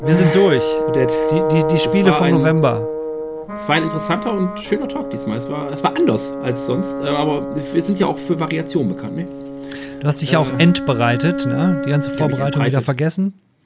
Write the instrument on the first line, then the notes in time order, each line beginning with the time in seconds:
bassoon
0.00 D#3
3.47 G#3
4.64 C#3
10.43 C#4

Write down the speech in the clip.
Wir sind durch. Die, die, die Spiele vom November. Es war ein interessanter und schöner Talk diesmal. Es war, es war anders als sonst, äh, aber wir sind ja auch für Variation bekannt, ne? Du hast dich ja auch Äh, entbereitet, ne? Die ganze Vorbereitung wieder vergessen.